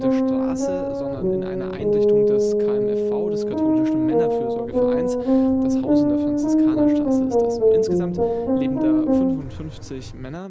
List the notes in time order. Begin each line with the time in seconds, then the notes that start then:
0.00 C4
0.58 C#4
1.20 F#3
1.79 G#3
3.52 D#4
4.10 A#3
4.73 B3
5.25 C4
5.86 D4
6.43 D#4
6.75 D4
7.04 C4
7.30 A#3
7.59 A3
7.87 F3
8.18 A#3
8.46 C4
8.75 D#4
9.06 C4